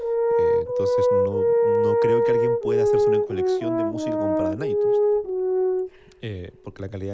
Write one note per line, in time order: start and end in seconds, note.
0.00 0.65 A#4
0.66 1.31 B4
1.31 2.61 A#4
2.61 3.26 G#4
3.28 3.60 F#4
3.60 3.91 E4
3.91 4.56 D#4
4.58 5.24 G#4
5.24 5.89 F#4